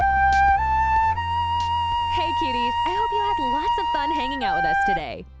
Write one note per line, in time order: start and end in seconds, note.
0.00 0.57 G5
0.57 1.14 A5
1.15 4.41 A#5
4.41 4.98 G5